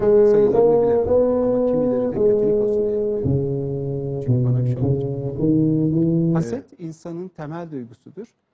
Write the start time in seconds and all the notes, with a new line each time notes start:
0.00 G#3
0.53 A#3
1.07 B3
2.15 G#3
3.24 C#3
4.27 B2
4.81 C#3
5.39 D#3
5.91 E3